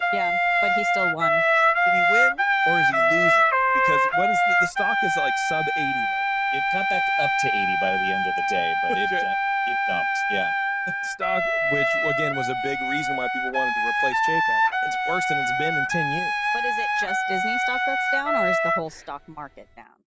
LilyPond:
\new Staff \with { instrumentName = "trumpet" } { \time 4/4 \tempo 4 = 102 f''2 e''4 f''4 | g''4 e''4 c''4 f''4 | g''1~ | g''1~ |
g''2. e''4~ | e''4 fis''2 gis''4 | a''4 fis''2 gis''4~ | gis''4 fis''2 e''4 | }